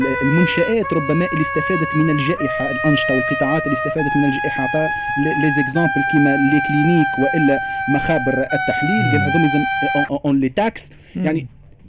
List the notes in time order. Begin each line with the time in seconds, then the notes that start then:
0.00 B4
0.82 C#5
2.37 D#5
3.96 G#5
5.73 G5
8.49 F#5
9.27 G5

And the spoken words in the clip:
المنشآت ربما اللي استفادت من الجائحة الأنشطة والقطاعات اللي استفادت من الجائحة. عطى les exemples كيما les cliniques وإلا مخابر التحليل. قال هذوم on les taxe يعني